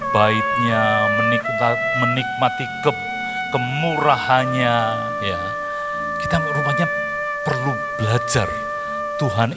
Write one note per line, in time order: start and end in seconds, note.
0.00 0.69 C#5
0.69 1.42 D5
1.43 2.16 E5
2.17 4.36 F#5
4.37 9.49 D5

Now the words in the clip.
baitnya, menikmati ke, kemurahannya, ya. Kita rupanya perlu belajar Tuhan